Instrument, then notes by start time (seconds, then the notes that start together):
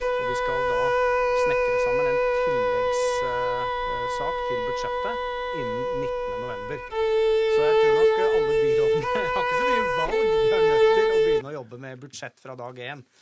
violin
0.00 B4
6.90 A4
9.02 B4
10.11 A4